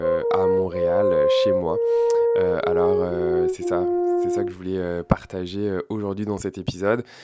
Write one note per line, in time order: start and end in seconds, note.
0.00 0.21 C5
0.21 0.68 A#4
0.71 1.65 C5
1.65 2.60 A#4
2.60 3.07 G#4
3.09 3.57 F#4
3.60 4.55 F4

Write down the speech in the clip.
à Montréal, chez moi. alors c'est ça, c'est ça que je voulais partager aujourd'hui dans cet épisode.